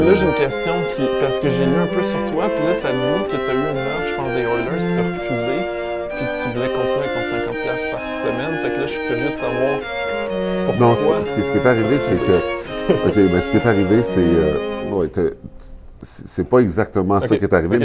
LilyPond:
<<
  \new Staff \with { instrumentName = "violin" } { \time 4/4 \tempo 4 = 128 g''4 f''4 dis''4 d''4~ | d''4 c''4 d''4 e''4 | f''4 g''4 f''2~ | f''4 g''4 dis''4 f''4 |
g''4 gis''2 g''4 | gis''4 f''4 dis''2 | f''2 cis''4 dis''4 | f''2 dis''2 | }
  \new Staff \with { instrumentName = "horn" } { \time 4/4 dis''8 d''8 c''2. | b'4 a'4 g'2 | a'4 ais'4 a'4 d''4~ | d''2 c''4. ais'8~ |
ais'4 c''4 ais'2 | gis'4 cis''2 c''4 | cis''4 c''4 ais'4 gis'4~ | gis'4 ais'2 gis'8 fis'8 | }
  \new Staff \with { instrumentName = "horn" } { \time 4/4 ais'4 gis'4 g'4 gis'4 | g'8 f'8 e'4 d'4 c'4~ | c'8 f'4 e'8 f'2~ | f'4 d'4 g'4 f'4 |
dis'2 f'4 dis'4~ | dis'4 ais'2 gis'4~ | gis'4 f'2 dis'4 | cis'2. c'4 | }
  \new Staff \with { instrumentName = "cello" } { \time 4/4 dis'4 gis8 ais8 c'4 f4 | g4 a4 b4 c'4 | a8 d'8 ais8 c'8 f4 ais4~ | ais4 b4 c'4 d'4 |
dis'4 c'4 d'4 dis'4 | c'4 ais8 gis8 fis4 gis4 | cis4 a4 ais4 c'4 | cis'4 ais4 fis4 gis4 | }
>>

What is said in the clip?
Puis là, j'ai une question qui. Parce que j'ai lu un peu sur toi, puis là, ça dit que tu as eu une offre, je pense, des Oilers, puis tu as refusé, puis tu voulais continuer avec ton 50$ par semaine. Fait que là, je suis curieux de savoir pourquoi. Non, ce, qui, ce qui est arrivé, c'est que. OK, mais ce qui est arrivé, c'est. euh, ouais, c'est pas exactement ça qui est arrivé, OK.